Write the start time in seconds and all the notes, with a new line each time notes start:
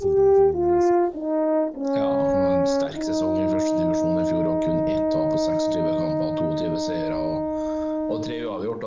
0.00 G4
0.53 F4
1.13 D#4
1.74 C#4
2.94 D#4